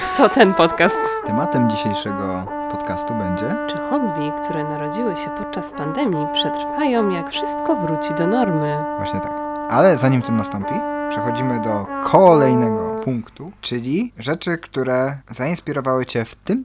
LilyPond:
\new Staff \with { instrumentName = "trombone" } { \time 4/4 \tempo 4 = 147 fis'4 e'4 a'4 d'4~ | d'4 cis'4 d'2~ | d'1~ | d'2 cis'4 d'4~ |
d'4 cis'4 d'2~ | d'1~ | d'4 cis'4 d'2~ | d'4 cis'4 a2 | }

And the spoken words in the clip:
to ten podcast. Tematem dzisiejszego podcastu będzie... Czy hobby, które narodziły się podczas pandemii, przetrwają, jak wszystko wróci do normy? Właśnie tak. Ale zanim to nastąpi, przechodzimy do kolejnego punktu, czyli rzeczy, które zainspirowały Cię w tym